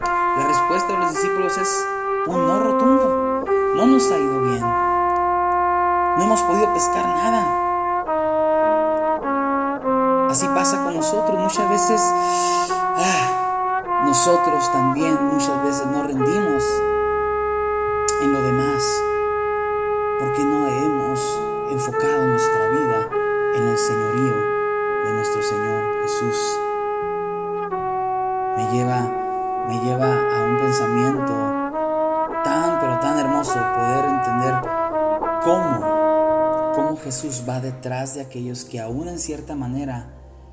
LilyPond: \new Staff \with { instrumentName = "trombone" } { \time 4/4 \tempo 4 = 52 f'4 g'4 c'4 g'4 | f'2. dis'4 | cis'8 c'8 cis'8 dis'8 f'4 fis'4 | f'4 cis'4 gis'2~ |
gis'2. a'4 | gis'1 | fis'2 gis'4 cis'8 dis'8 | e'4 fis'4 e'16 dis'16 e'8 dis'4 | }